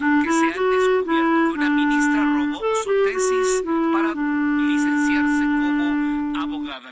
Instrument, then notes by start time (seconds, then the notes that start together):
clarinet
0.00 D4
0.24 E4
0.54 F#4
1.04 E4
1.54 D4
2.59 A4
2.85 G4
3.11 F#4
3.63 E4
4.13 D4